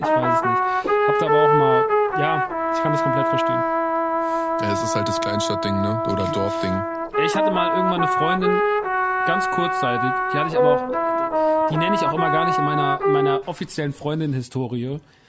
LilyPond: \new Staff \with { instrumentName = "trombone" } { \time 4/4 \tempo 4 = 143 dis'8 e'8 fis'4 gis'4 a'4~ | a'8 gis'8 fis'4 e'2~ | e'1~ | e'1~ |
e'4 gis'8 dis'8 e'4 fis'4 | gis'4 fis'2.~ | fis'4 b4 e'4 dis'4 | e'4 fis'2 g'4 | }